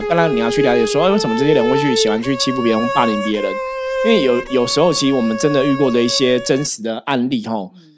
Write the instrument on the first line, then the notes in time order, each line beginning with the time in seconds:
violin
0.00 G#4
1.08 A4
2.22 C#5
3.34 C5
4.46 C#5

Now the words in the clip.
当然，你要去了解说，哎，为什么这些人会去喜欢去欺负别人、霸凌别人？因为有有时候，其实我们真的遇过的一些真实的案例，哈。